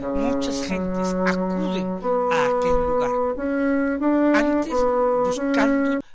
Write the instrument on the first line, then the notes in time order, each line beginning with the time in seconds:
bassoon
0.00 C#3
0.68 F#3
2.01 B3
3.36 C#4
3.99 D4
4.69 B3
5.35 C#4